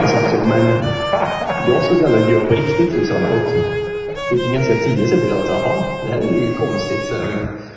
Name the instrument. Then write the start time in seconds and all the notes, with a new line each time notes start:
violin
0.00 A#4
0.44 C5
0.82 D5
1.25 D#5
1.46 C#5
2.04 C5
2.49 A#4
2.91 G#4
4.15 C#5
4.36 C5
4.56 A#4
4.96 C5
6.21 C#5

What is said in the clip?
Liksom, men jag såg aldrig att Gud på riktigt. Liksom, och fick en ganska tidig sig till att jaha, det här är ju konstigt. Så,